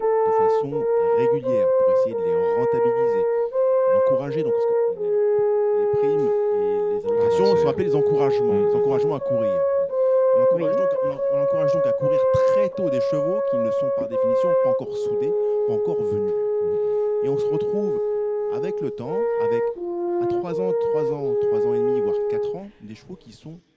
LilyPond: \new Staff \with { instrumentName = "horn" } { \time 4/4 \tempo 4 = 85 a'4 ais'4 c''4 ais'4~ | ais'4 c''4 ais'4 gis'4~ | gis'2 ais'4 gis'4~ | gis'4 cis''4 c''4 cis''8 c''16 cis''16~ |
cis''4 c''4 cis''2 | c''4 gis'2.~ | gis'2. ais'4 | f'4 ais'4 gis'2 | }